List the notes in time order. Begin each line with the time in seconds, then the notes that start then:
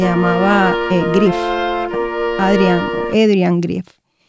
0.00 A#2 F4 A#4 D5
0.62 A#3
0.97 D#5
1.24 A3 C5 F5
1.89 A#3 A#4 D5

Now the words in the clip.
llamaba eh, Griff, Adrian, Adrian Griff.